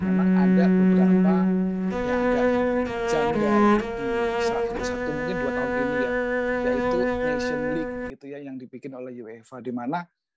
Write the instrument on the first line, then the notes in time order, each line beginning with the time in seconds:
cello
0.00 F#3
1.91 B3
2.86 A#3
3.34 G#3
3.80 A#3
4.79 B3